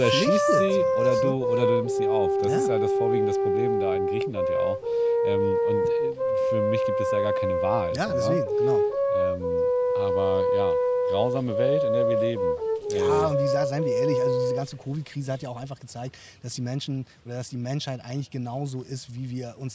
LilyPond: \new Staff \with { instrumentName = "horn" } { \time 4/4 \tempo 4 = 131 c''8 d''4 c''4. b'4 | g'1~ | g'4. c''4 ais'4.~ | ais'4. c''2~ c''8~ |
c''4. cis''4 gis'4 cis''8~ | cis''8 b'2.~ b'8~ | b'4 cis''2 b'8 a'8 | gis'4 cis''4 b'2 | }